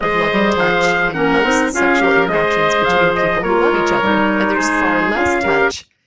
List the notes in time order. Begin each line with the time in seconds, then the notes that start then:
0.00 G#3 G#4 C5 D#5
0.32 G3
0.57 F3 F5
1.13 A#3 C#4 A#4 F#5
1.43 C4 D#4
1.73 C#4 F4 G#4 F5
1.98 G4 A#4
2.27 G#3 G#4 C5 D#5
2.83 F3 F5
3.15 D#5
3.42 A#3 F4 A#4 C#5
3.71 G#3
4.01 G3 D#4
4.54 G#3 G#4 C5
5.14 C#4 F4 F5
5.42 G4 A#4